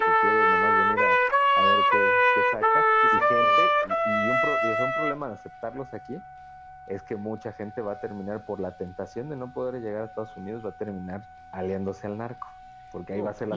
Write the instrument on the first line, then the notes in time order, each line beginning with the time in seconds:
trumpet
0.00 A4
0.96 B4
1.30 C#5
1.91 B4
2.61 A4
3.20 D5
3.89 E5
5.17 F#5